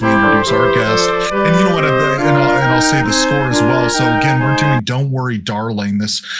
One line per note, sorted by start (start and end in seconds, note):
0.00 0.21 C3
0.00 0.43 E4
0.00 0.46 G4
0.00 0.86 C5
0.21 0.43 D3
0.44 0.85 E3
0.44 0.85 G4
0.44 1.30 C5
0.85 1.29 F3
0.85 1.29 A4
0.85 1.73 D5
1.30 1.74 G3
1.30 2.17 G4
1.30 1.74 B4
1.73 2.17 C4
1.73 2.20 C5
1.73 2.17 D#5
2.17 2.61 D4
2.17 2.61 F4
2.17 3.07 A#4
2.17 2.60 F5
2.60 3.50 D#4
2.60 3.03 D#4
2.60 3.04 G5
3.03 3.47 C4
3.03 3.51 C5
3.03 3.93 G#5
3.48 3.92 D4
3.48 3.94 F4
3.48 4.39 A#4
3.93 4.37 D#4
3.93 4.79 D#4
3.93 4.36 G5
4.38 4.79 G#3
4.38 4.79 C5
4.38 4.79 G#5